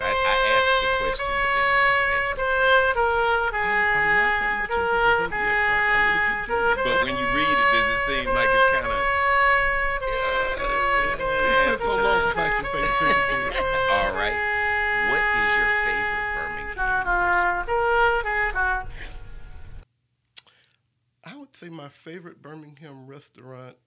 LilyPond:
\new Staff \with { instrumentName = "oboe" } { \time 4/4 \tempo 4 = 102 c''2 cis''2 | c''4 ais'4 gis'2 | ais'4 gis'2 ais'8 c''8 | cis''2 c''4 cis''4~ |
cis''4 c''4 cis''4 c''4 | ais'4 gis'8 cis''4. c''4 | gis'1~ | gis'8 fis'8 f'4 ais'4 gis'8 fis'8 | }